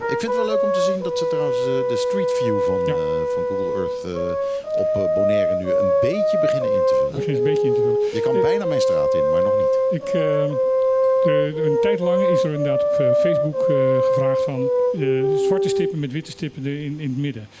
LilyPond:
\new Staff \with { instrumentName = "horn" } { \time 4/4 \tempo 4 = 120 ais'8 b'8 cis''4 b'2~ | b'1~ | b'16 cis''4 dis''2 cis''8.~ | cis''16 dis''4 c''4 gis'4.~ gis'16~ |
gis'16 ais'4 c''2~ c''8. | cis''4 c''2 ais'4 | c''4 d''2 c''4~ | c''4 b'4 g'2 | }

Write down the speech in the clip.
Ik vind het wel leuk om te zien dat ze trouwens eh, de Street View van, Ja. eh, van Google Earth eh, op Bonaire nu een beetje beginnen in te vullen. Een beetje in te vullen. Je kan bijna mijn straat in, maar nog niet. Ik, de, de- een tijd lang is er inderdaad op Facebook eh, gevraagd van zwarte stippen met witte stippen er in, in het midden.